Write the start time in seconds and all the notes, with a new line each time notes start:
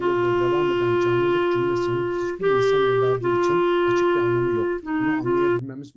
0.00 F4
2.39 G4
3.20 F4
4.82 D#4
5.21 F4